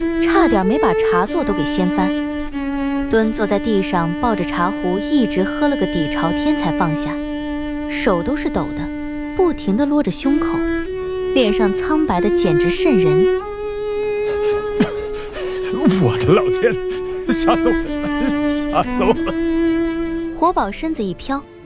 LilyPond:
\new Staff \with { instrumentName = "viola" } { \time 4/4 \tempo 4 = 94 e'4 a'4 d'2 | cis'4 d'2.~ | d'1~ | d'1 |
e'4 fis'2 f'4 | fis'4 gis'2. | fis'2. e'4 | d'4. b8 e'2 | }